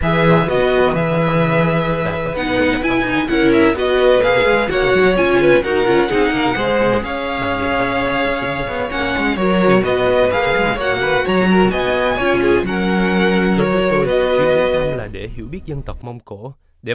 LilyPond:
<<
  \new Staff \with { instrumentName = "violin" } { \time 4/4 \tempo 4 = 128 e''4 dis''4 e''2~ | e''4 fis''4 gis''4 fis''8 e''8 | dis''4 f''4 fis''4 gis''4 | fis''2. f''4~ |
f''2. fis''4 | cis''4 dis''4 f''4 fis''4 | ais''4 gis''2 fis''4~ | fis''4 cis''4 dis''2 | }
  \new Staff \with { instrumentName = "violin" } { \time 4/4 b'1~ | b'2. ais'4 | b'2 cis''4. b'8 | ais'4 gis'8 ais'8 c''4 cis''4~ |
cis''1 | ais'4 b'2 cis''8 b'8 | cis''8 ais'8 dis''4 cis''8 gis'8 ais'4~ | ais'2 b'2 | }
  \new Staff \with { instrumentName = "viola" } { \time 4/4 gis'4 fis'4 gis'2~ | gis'4 dis'4 e'8 dis'8 e'4 | fis'4 gis'4 fis'4 f'4 | fis'8 f'8 dis'4 gis'2~ |
gis'2. cis'4 | fis'2 gis'4 fis'4~ | fis'2 f'4 cis'4~ | cis'4 fis'2. | }
  \new Staff \with { instrumentName = "cello" } { \time 4/4 e4 b4 e2~ | e4 b4 e'8 dis'8 cis'4 | b4 ais8 gis8 ais8 fis8 cis'4 | dis'8 cis'8 c'8 ais8 gis4 cis'4~ |
cis'2~ cis'8 b8 ais8 gis8 | fis4 b4 ais8 gis8 ais4 | fis4 b4 cis'4 fis4~ | fis2 b2 | }
>>